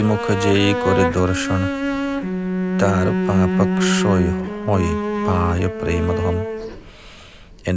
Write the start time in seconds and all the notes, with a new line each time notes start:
0.00 A#3
0.57 B3
1.14 C#4
2.22 F#3
4.45 G#3
5.57 A3